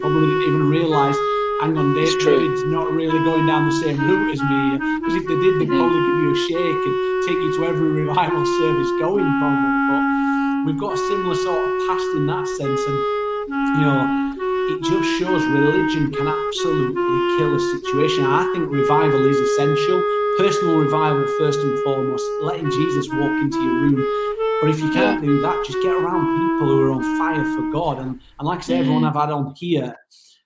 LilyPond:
\new Staff \with { instrumentName = "clarinet" } { \time 4/4 \tempo 4 = 69 fis'4 gis'4 fis'4. e'8~ | e'8 dis'8 cis'8 dis'16 e'16 fis'8 f'4 fis'8~ | fis'4. f'4 cis'4.~ | cis'8 fis'2 gis'4 cis'8~ |
cis'8 fis'8 e'8 dis'4 gis'8 fis'8 f'8~ | f'8 fis'4 gis'2~ gis'8~ | gis'2 fis'8 dis'8 e'8 gis'8 | a'8 dis'8 gis'8 fis'8 e'4 dis'4 | }